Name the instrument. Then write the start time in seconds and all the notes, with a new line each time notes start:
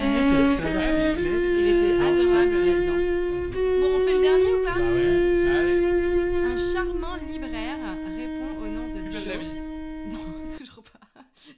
viola
0.00 C#4
0.63 D#4
1.16 F4
3.53 F#4
4.73 F4
7.05 D#4